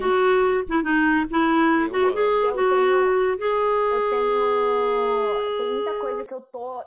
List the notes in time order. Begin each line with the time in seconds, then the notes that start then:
0.00 F#4
0.68 E4
0.83 D#4
1.30 E4
1.90 F#4
2.12 G#4
2.53 F#4
3.38 G#4